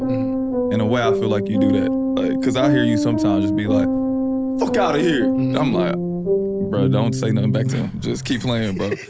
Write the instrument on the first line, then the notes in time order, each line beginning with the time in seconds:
tuba
0.00 C4
0.51 B3
1.03 G3
1.53 C4
2.59 D4
3.12 D#4
3.67 C4
4.68 B3
5.19 C4
5.73 F3
6.24 G3
6.75 C3